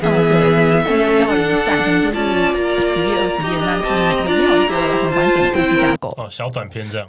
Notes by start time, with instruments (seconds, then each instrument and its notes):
0.00 cello E3, viola B3, violin G#4 E5
0.83 cello A3, viola C#4, violin A4
1.27 cello D4, viola D4, violin F#5
2.12 cello C#4, viola F4, violin D5 A5
2.54 cello A#3, violin A#5
3.41 cello D#4, viola G4, violin D#5
3.59 cello D4
3.84 cello C4, violin A5
4.15 violin A#5
4.26 cello D4, viola F4, violin D5
4.67 cello E4, viola G4, violin C5
5.08 cello F4, viola F4, violin A5
5.53 cello C4, viola E4, violin G5
5.76 violin A#4